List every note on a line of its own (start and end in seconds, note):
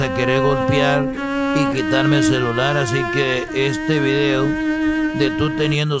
0.00 1.14 C4
1.16 1.74 C#4
1.75 2.32 D#4
2.32 3.47 F4
3.47 5.75 D#4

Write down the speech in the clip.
a querer golpear y quitarme el celular. Así que este video de tú teniendo